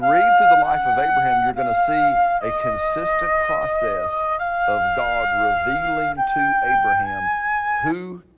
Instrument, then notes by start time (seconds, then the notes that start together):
flute
0.00 F5
0.63 F#5
1.55 F5
2.40 D#5
4.38 F5
6.16 G5
7.03 G#5